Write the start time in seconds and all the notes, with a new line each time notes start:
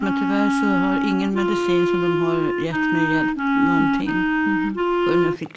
0.00 C#4
1.33 F4
2.70 D#4
3.35 C#4
4.04 D#4
4.75 F4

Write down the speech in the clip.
Men tyvärr så har ingen medicin som de har gett mig hjälp någonting förrän jag fick